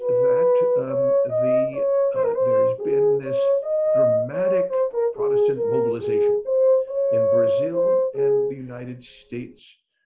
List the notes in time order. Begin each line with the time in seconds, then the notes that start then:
0.00 B4
0.87 C#5
1.29 D#5
1.72 C#5
2.14 C5
2.24 A#4
2.34 C5
2.79 G#4
3.22 C#5
3.62 D#5
4.30 C#5
4.69 C5
4.93 A#4
5.15 G#4
5.56 A#4
6.00 G#4
6.45 C5
6.86 C#5
7.72 C5
8.14 G#4